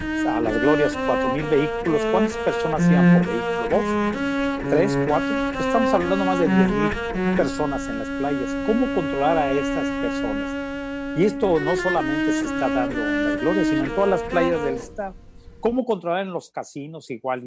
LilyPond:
\new Staff \with { instrumentName = "cello" } { \time 4/4 \tempo 4 = 130 dis'4 d'4 c'4 ais4 | a4 ais4 f4 ais4 | gis4 cis'4 cis4 cis'4 | c'4 cis'4 fis8 gis8 ais8 fis8 |
cis'1~ | cis'1~ | cis'4 fis'8 f'8 dis'4 cis'4 | d'4 dis'4 ais4 c'8 ais8 | }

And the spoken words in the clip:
a las glorias cuatro mil vehículos, ¿cuántas personas iban por vehículo? ¿Dos? ¿Tres? ¿Cuatro? Estamos hablando más de diez mil personas en las playas. ¿Cómo controlar a estas personas? Y esto no solamente se está dando en las glorias, sino en todas las playas del estado. ¿Cómo controlar en los casinos igual?